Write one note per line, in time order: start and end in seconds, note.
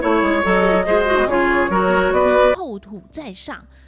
0.00 0.22 A3
0.00 0.42 E4
0.00 0.85 C#5
0.00 0.44 C#5
0.22 0.43 G#3
0.43 0.86 F#3
0.43 0.85 A4
0.43 1.29 D#5
0.85 1.26 G#3
0.85 1.05 G#4
0.85 1.28 C5
1.05 1.26 F#4
1.26 1.68 C#3
1.26 1.70 F4
1.26 1.70 G#4
1.26 2.13 C#5
1.69 2.11 F#3
1.69 2.54 F#4
1.69 2.12 A#4
2.11 2.54 B3
2.11 2.55 B4
2.11 2.55 D5